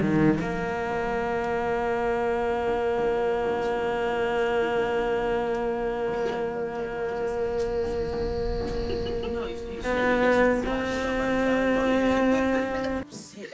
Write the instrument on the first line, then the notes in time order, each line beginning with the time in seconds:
cello
0.00 D#3
0.40 A#3
9.83 B3
10.65 C4